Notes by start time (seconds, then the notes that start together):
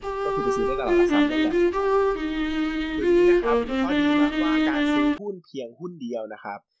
0.02 G4
0.87 F4
1.09 D4
1.29 D#4
1.51 F4
1.72 G4
2.15 D#4
3.02 F4
3.42 A#3
3.68 C4
3.88 D4
4.30 D#4
4.72 D4